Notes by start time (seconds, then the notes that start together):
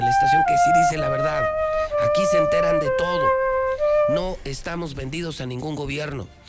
0.00 G5
0.45 F5
0.94 D#5
1.89 D5
2.84 C5
3.77 D5